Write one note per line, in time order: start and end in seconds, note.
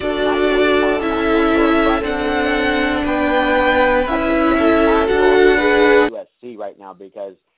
0.00 1.00 D4
0.00 1.00 F#4
0.00 3.03 A4
0.00 1.01 D5
1.00 2.01 C#4
1.00 2.02 E4
1.00 2.03 E5
2.02 3.03 C4
2.02 4.06 D4
2.02 3.05 F#5
3.03 4.06 B3
3.03 4.56 B4
3.03 4.07 G5
4.06 5.08 C#4
4.06 5.07 E4
4.06 5.07 E5
4.58 5.57 A4
5.07 6.09 D4
5.07 5.57 F#4
5.07 6.09 F#5
5.57 6.09 G#4
5.57 6.08 B4